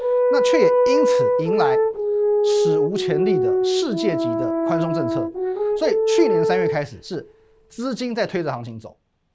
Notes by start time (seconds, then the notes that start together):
0.00 B4
1.45 A4
1.94 G#4
2.92 F#4
3.87 E4
5.34 F#4
5.56 G#4
5.82 A4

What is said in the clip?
那却也因此迎来史无前例的世界级的宽松政策。所以去年三月开始是资金在推着行情走，